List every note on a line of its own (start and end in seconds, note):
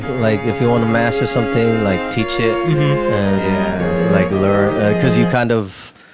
0.00 1.08 C#3
0.00 1.61 C#4
0.00 2.15 G#4
0.00 3.20 F5
1.11 1.62 C#4
1.62 2.14 C4
1.62 2.17 D#4
2.14 2.67 A#3
2.14 3.23 F4
2.14 2.71 C#5
2.69 3.22 G#3
2.69 3.23 C5
3.20 3.75 G3
3.20 5.34 A#3
3.20 3.77 A#4
3.20 3.74 D#5
3.77 4.30 F3
3.77 4.30 G#4
3.77 4.32 C#5
4.30 4.81 D#3
4.30 4.84 G4
4.30 5.34 D#5
4.81 5.34 F3
4.81 5.34 G#4